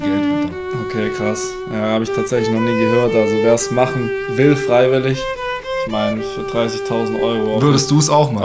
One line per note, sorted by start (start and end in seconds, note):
0.00 0.51 D4
0.51 2.04 F#4
2.04 2.30 G4
2.34 2.55 A4
2.55 3.06 B4
3.06 3.57 A4
3.58 5.12 G4
5.13 5.36 C5
5.36 5.61 B4
5.63 5.89 C5
5.90 6.16 D5
6.17 8.19 G4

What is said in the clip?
Geld wittern. Okay, krass. Ja, habe ich tatsächlich noch nie gehört. Also wer es machen will, freiwillig, ich meine, für 30.000 Euro Würdest du es auch machen?